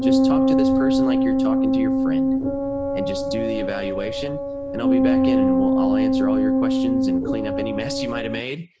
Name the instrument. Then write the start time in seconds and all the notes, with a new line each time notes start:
tuba
0.00 C4
2.43 C#4
4.81 C4
7.25 C#4